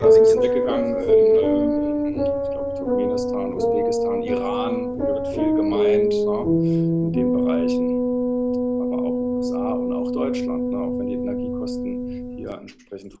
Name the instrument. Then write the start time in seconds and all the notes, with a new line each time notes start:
tuba
0.01 A3
0.36 B3
0.70 C#4
1.06 A3
1.42 D4
2.16 C#4
2.85 B3
3.57 A#3
4.26 B3
4.99 C#4
5.37 D#4
5.71 G#3
6.43 E3
7.13 B3